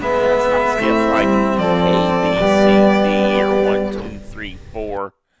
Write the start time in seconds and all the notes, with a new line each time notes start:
0.00 G#3 B3 B4 E5
0.76 A3 C4 E4
1.19 G3
1.57 F3 A4 D5
2.36 G3 B3 G4